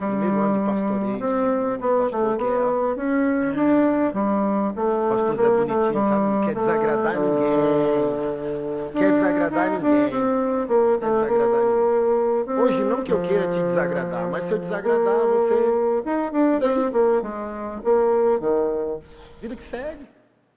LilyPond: \new Staff \with { instrumentName = "bassoon" } { \time 4/4 \tempo 4 = 101 g2 c'4 b8 a8 | b4 cis'4 d'4 g4 | a4 ais8 a8 g4 a4 | d2. d'4 |
dis'8 d'8 c'4 ais8 a8 ais4~ | ais4 c'4 f2~ | f4 ais2 dis'8 d'8 | c'8 ais8 gis4 ais4 dis4 | }